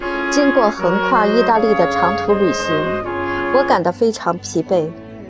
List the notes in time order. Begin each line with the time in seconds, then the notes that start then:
0.00 C#4 F4 G#4 C#5
0.76 F#3 F#4 A#4
1.13 C5 D#5
1.51 C#3 G#4 C#5 F5
2.27 G#3 C5 D#5
2.67 F#4
3.02 C#3 F4 G#4 C#5